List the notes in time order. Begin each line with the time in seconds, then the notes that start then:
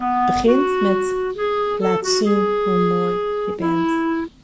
0.00 B3
0.45 F#4
1.35 G#4
1.80 A4
2.03 F#4
2.23 G#4
3.59 E4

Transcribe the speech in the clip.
begint met laat zien hoe mooi je bent.